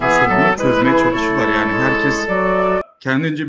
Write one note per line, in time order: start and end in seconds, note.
0.00 0.25 E3
0.00 0.56 B3
0.00 0.28 G#4
0.00 0.52 E5
0.28 0.56 F#3
0.28 0.56 A4
0.56 0.83 G#3
0.56 2.27 E4
0.56 1.10 B4
0.56 0.85 B4
0.83 1.11 E3
0.83 1.12 G#4
1.10 1.70 A3
1.10 2.81 A4
1.10 2.24 C#5
1.70 2.27 G#3
2.27 2.81 F#3
2.27 2.81 F#4
2.27 2.81 D5